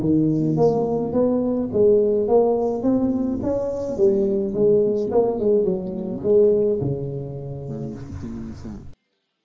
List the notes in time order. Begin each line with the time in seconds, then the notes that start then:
0.00 D#3
0.57 A#3
1.12 B3
1.73 G#3
2.27 A#3
2.82 C4
3.42 C#4
3.97 G3
4.54 G#3
5.11 A#3
5.40 G#3
5.64 F#3
6.23 G#3
6.80 C#3